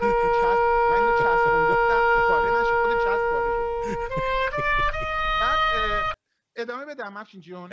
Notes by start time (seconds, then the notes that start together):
0.00 A#4
4.09 C5
4.51 D5
4.92 D#5